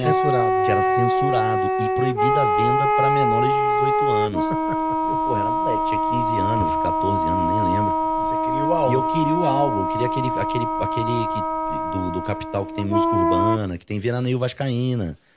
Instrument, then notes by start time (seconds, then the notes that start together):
saxophone
0.02 F#4
2.14 G#4
4.29 D#4
12.86 E4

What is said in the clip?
censurado. Que era censurado e proibida a venda para menores de 18 anos. e eu, porra, era moleque, tinha 15 anos, 14 anos, nem lembro. E você queria o álbum. E eu queria o álbum, eu queria aquele, aquele, aquele que, do, do Capital que tem música urbana, que tem Veraneio Vascaína,